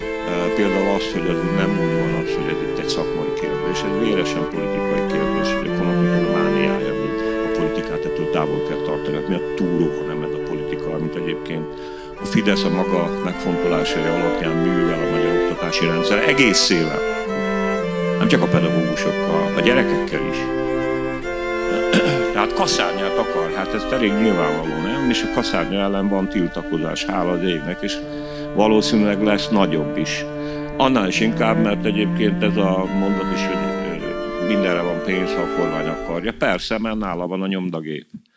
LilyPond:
<<
  \new Staff \with { instrumentName = "violin" } { \time 4/4 \tempo 4 = 53 c''4 b'4 a'2 | b'8 cis''8 d''4 cis''4 d''4~ | d''2.~ d''8. f''16~ | f''8. e''4 d''8 e''8 f''8 e''8 d''16~ |
d''4.~ d''16 c''4 f''4 d''16~ | d''8. dis''8 f''8 g''4 f''4~ f''16~ | f''1~ | f''4 e''4 d''4 e''4 | }
  \new Staff \with { instrumentName = "violin" } { \time 4/4 a'4 g'2 fis'4 | g'4 a'2.~ | a'2~ a'8. b'4 a'16~ | a'8. g'8 a'8 b'4 c''4~ c''16~ |
c''8. b'4 g'4 c''4 g'16~ | g'4~ g'16 a'8 ais'8 a'4.~ a'16~ | a'1~ | a'4 ais'4 f'4 g'4 | }
  \new Staff \with { instrumentName = "viola" } { \time 4/4 e'2. d'4~ | d'8 e'8 f'4 e'4 fis'4~ | fis'2~ fis'8. g'4 c'16~ | c'16 d'8 e'8 f'8 g'4 a'4~ a'16~ |
a'8. g'8 f'8 e'4 f'4~ f'16~ | f'16 g'8 dis'4 e'4 d'4~ d'16~ | d'1~ | d'2. cis'4 | }
  \new Staff \with { instrumentName = "cello" } { \time 4/4 a4 e4 cis4 d4 | g4 f8 g8 a4 d4~ | d2~ d8. g4 a16~ | a16 b8 c'4 b4 a8 g8 f16~ |
f8. g4 c4 a4 b16~ | b8. c'4 cis'4 d'4~ d'16~ | d'8. d2~ d8. e8 | f4 g4 a2 | }
>>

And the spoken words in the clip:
Például azt, hogy az úgy nem úgy van az, hogy ez egy, egy szakmai kérdés, ez véresen politikai kérdés. Ugye a konoknak ez a mániája, hogy a politikát ettől távol kell tartani. Hát mi a túró, ha nem ez a politika, amit egyébként a Fidesz a maga megfontolásai alapján művel a magyar oktatási rendszer egészével. Nem csak a pedagógusokkal, a gyerekekkel is. Tehát kaszárnyát akar, hát ez elég nyilvánvaló, nem? És a kaszárnya ellen van tiltakozás, hála az égnek, és valószínűleg lesz nagyobb is. Annál is inkább, mert egyébként ez a mondat is, hogy mindenre van pénz, ha a kormány akarja. Persze, mert nála van a nyomdagép.